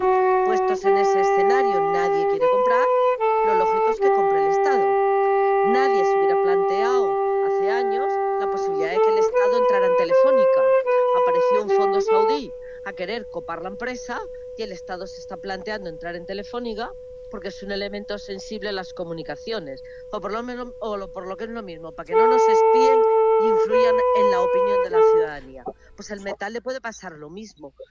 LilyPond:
\new Staff \with { instrumentName = "saxophone" } { \time 4/4 \tempo 4 = 76 fis'4 g'2 b'4 | a'4 g'2.~ | g'2.~ g'16 a'8 b'16~ | b'8. c''4 b'4 g'8 a'8 b'16~ |
b'1~ | b'1~ | b'1 | a'2 b'4. a'8 | }